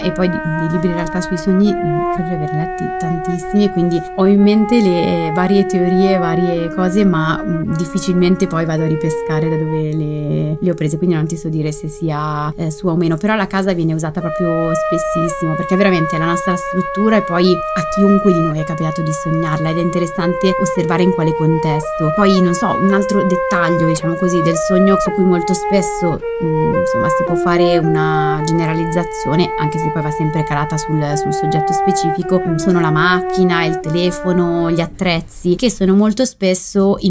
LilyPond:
\new Staff \with { instrumentName = "flute" } { \time 4/4 \tempo 4 = 55 dis'4. f'8 fis'2 | gis'4 fis'4 dis'4 cis'4 | ais'4 gis'2.~ | gis'4 dis''4 cis''2 |
dis''4 cis''4. c''8 ais'4 | dis''8 cis''8 c''4 cis''8 dis''8 gis'4 | ais'8 c''8 f'8 g'8 a'2~ | a'8 g'4 fis'16 e'16 fis'4 d'4 | }